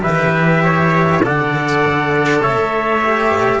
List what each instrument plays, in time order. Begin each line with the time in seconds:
0.00 cello E3 G4, trumpet B4 E5
0.64 trumpet C#5
1.23 cello D3 A4, trumpet D5 F#5
2.42 cello A3, trumpet C#5 E5
3.04 cello G4